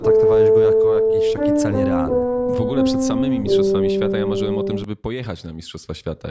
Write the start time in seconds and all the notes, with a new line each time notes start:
0.02 A3
1.36 D4
1.72 C4
2.07 B3
2.75 C4
3.45 G3